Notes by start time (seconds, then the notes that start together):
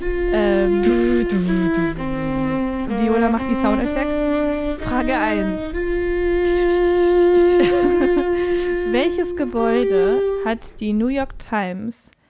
0.00 F4
1.47 E4
1.97 C4
2.89 A#3
3.37 C4
3.83 D4
4.80 D#4
5.73 F4
9.56 G4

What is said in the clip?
Ähm, Viola macht die Soundeffekte. Frage 1. Welches Gebäude hat die New York Times